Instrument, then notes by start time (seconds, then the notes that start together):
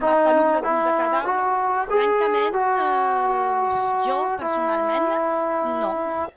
trombone
0.01 D#4
0.63 E4
1.24 F#4
1.90 G#4
2.53 F#4
4.40 E4